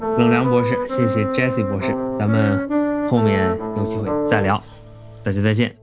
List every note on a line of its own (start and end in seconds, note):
0.00 0.42 A3
0.42 0.87 B3
0.88 1.78 C4
1.78 2.24 C3
2.26 2.68 C#4
2.68 3.13 D4
3.15 3.57 A3
3.57 4.02 A2
4.04 4.49 D3